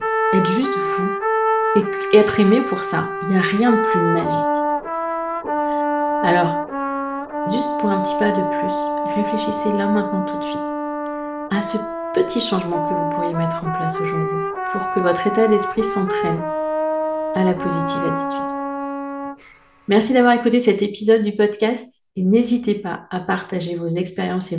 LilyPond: \new Staff \with { instrumentName = "trombone" } { \time 4/4 \tempo 4 = 99 a'4 g'4 a'4 g'4~ | g'2 a'4 d'4 | e'4 d'2 cis'4 | d'1~ |
d'2. e'4~ | e'4 d'4 e'8 fis'8 g'4 | fis'2 g'8 gis'8 dis'4~ | dis'4 cis'2. | }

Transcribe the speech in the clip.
être juste vous et être aimé pour ça. Il n'y a rien de plus magique. Alors, juste pour un petit pas de plus, réfléchissez là maintenant tout de suite à ce petit changement que vous pourriez mettre en place aujourd'hui pour que votre état d'esprit s'entraîne à la positive attitude. Merci d'avoir écouté cet épisode du podcast et n'hésitez pas à partager vos expériences et